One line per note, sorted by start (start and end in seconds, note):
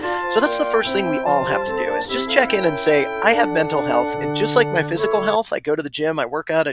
0.00 0.84 F4
0.00 0.43 F4
0.00 0.21 D5
0.00 0.43 A5
0.21 0.42 C5
0.42 0.84 A#3
0.42 0.83 D5
0.42 1.25 G5
0.84 1.24 C4
0.84 1.25 E4
0.84 2.06 C5
1.24 1.44 F3
1.24 1.66 F4
1.24 2.08 A5
1.46 1.66 G3
1.66 1.84 A3
1.66 1.85 C4
1.84 2.05 A#3
1.84 2.06 D4
2.06 2.48 C4
2.06 3.30 E4
2.06 2.26 G4
2.06 2.28 E5
2.26 2.46 A4
2.26 2.48 F5
2.47 3.31 C#4
2.47 2.89 A#4
2.47 3.27 G5
2.90 5.35 A4
3.27 4.94 D4
3.27 4.13 D4
3.27 4.91 F#5
4.14 4.96 D3
4.95 5.35 A3
4.95 5.35 E4
4.95 5.35 C#5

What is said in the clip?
So that's the first thing we all have to do is just check in and say, I have mental health. And just like my physical health, I go to the gym, I work out, I